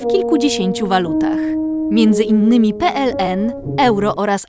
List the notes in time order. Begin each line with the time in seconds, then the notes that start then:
0.00 A#3
1.04 D#4
2.05 G#3
3.10 C#4
3.64 C#3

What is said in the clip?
w kilkudziesięciu walutach, między innymi PLN, euro oraz